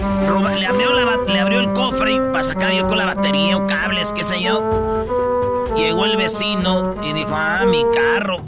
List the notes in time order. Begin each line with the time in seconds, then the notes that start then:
0.00 G3
0.65 B3
1.25 G3
1.88 C4
2.53 F#3
3.14 G3
3.80 G#3
4.42 A3
5.07 B3
5.68 A3
6.32 G#3
6.63 F#3
6.95 G#3
7.58 A#3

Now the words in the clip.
roba- le, abrió la le abrió el cofre para sacar yo con la batería o cables, qué sé yo. Llegó el vecino y dijo, ah, mi carro.